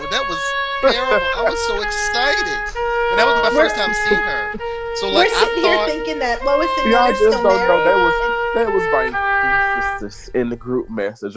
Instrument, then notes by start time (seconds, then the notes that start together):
oboe
0.00 C#5
0.94 C5
1.36 A#4
1.80 G#4
2.74 A#4
3.64 G#4
4.59 A#4
6.40 C5
7.31 A#4
8.65 A4
9.12 G4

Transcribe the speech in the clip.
one. That was terrible. I was so excited. And that was my Uh, first time seeing her. So like We're I sitting here thinking that Lois and Y'all Ned are just still don't know married. that was- and that was my thesis in the group message